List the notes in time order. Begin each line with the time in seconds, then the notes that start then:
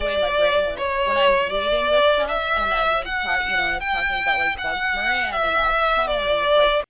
0.00 D5
0.77 C#5
1.49 D5
2.28 E5
3.04 F#5
3.80 G5
4.58 F#5
5.32 E5
6.07 D5